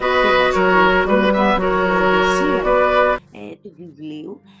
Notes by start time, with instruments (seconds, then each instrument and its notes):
0.00 bassoon B3, clarinet F#4, oboe B4, flute D#5
0.51 bassoon F#3, oboe A#4, flute C#5
1.05 bassoon G3, flute B4, oboe B4
1.33 clarinet B3, oboe E5
1.56 bassoon F#3, clarinet F#4, oboe A#4, flute C#5
2.62 bassoon B3, oboe B4, flute D5